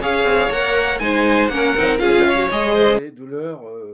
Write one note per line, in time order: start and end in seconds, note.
0.00 0.23 C#4
0.00 0.51 G#4
0.00 1.00 C#5
0.00 0.51 F5
0.23 0.48 C4
0.50 1.00 A#3
0.50 1.00 A#4
0.50 0.99 F#5
0.99 1.48 G#3
0.99 1.50 D#4
0.99 1.52 C5
0.99 1.48 G#5
1.48 1.73 A#3
1.48 1.76 C#4
1.48 2.01 A#4
1.48 1.97 F#5
1.76 1.99 C4
1.76 1.98 D#4
1.98 2.49 C#4
1.98 2.36 F4
1.98 2.26 G#4
1.98 2.48 F5
2.26 2.73 C#5
2.36 2.48 F#4
2.51 2.99 G#3
2.51 2.99 G#4
2.51 2.99 D#5
2.73 2.98 C5